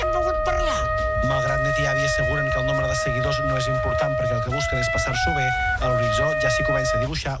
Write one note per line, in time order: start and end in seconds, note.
0.00 4.50 D#5
4.50 5.13 E5
5.13 5.77 F#5
5.80 7.07 D#5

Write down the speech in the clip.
hem pogut parlar Malgrat net i àvia asseguren que el nombre de seguidors no és important perquè el que busquen és passar-s'ho bé, a l'horitzó ja s'hi comença a dibuixar